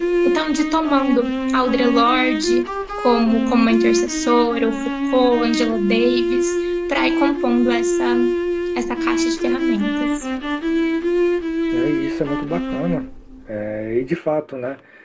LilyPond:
\new Staff \with { instrumentName = "viola" } { \time 4/4 \tempo 4 = 147 f'4 dis'4 cis'4 c'4 | cis'4 dis'4 f'8 g'8 gis'4 | c'4 f'4 dis'4 cis'4~ | cis'4 dis'4 f'2~ |
f'4 e'4 f'2~ | f'2 e'4 f'8 e'8 | d'4 c'8 d'8 e'4 f'4 | e'2 d'8 c'4. | }